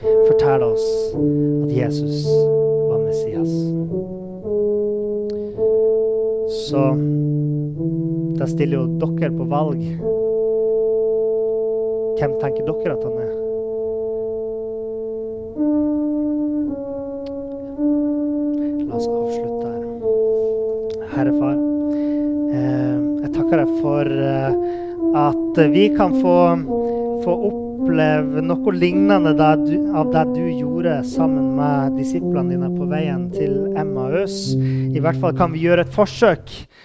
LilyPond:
\new Staff \with { instrumentName = "tuba" } { \time 4/4 \tempo 4 = 54 a4 d4 a4 e8 fis8 | gis4 a4 d4 e4~ | e4 a2.~ | a2 d'4 cis'4 |
d'4 ais4 a4 d'4~ | d'4 e'4 f'8 e'8 d'8 c'8 | ais4 c'4 d'4 b4 | c'4 f4 g4 c4 | }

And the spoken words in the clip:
forteller oss at Jesus var Messias. Så da stiller jo dere på valg. Hvem tenker dere at han er? La oss avslutte her. Herre Far, eh, jeg takker deg for eh, at vi kan få, få oppleve noe lignende du, av det du gjorde sammen med disiplene dine på veien til Emmaus. I hvert fall kan vi gjøre et forsøk